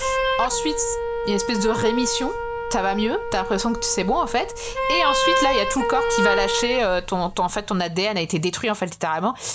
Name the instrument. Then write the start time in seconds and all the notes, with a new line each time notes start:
oboe
0.00 C5
0.49 A#4
4.74 C5
5.78 A#4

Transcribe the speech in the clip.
Ensuite, y a une espèce de rémission. Ça va mieux, t'as l'impression que c'est bon en fait, et ensuite là il y a tout le corps qui va lâcher, euh, ton, ton en fait ton ADN a été détruit en fait littéralement,